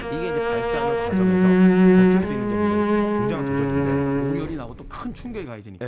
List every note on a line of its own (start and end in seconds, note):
0.00 1.11 A#3
1.11 2.22 F#3
2.23 3.33 G#3
3.33 4.44 C#3